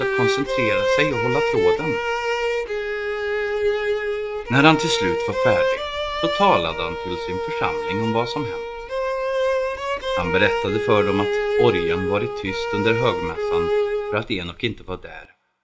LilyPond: \new Staff \with { instrumentName = "violin" } { \time 4/4 \tempo 4 = 135 g'4 c''4. ais'4 a'8 | ais'2 gis'2~ | gis'2 ais'2 | c''4 d''2 ais'4~ |
ais'1 | c''2 cis''8 c''8 ais'4 | gis'1 | ais'2 gis'2 | }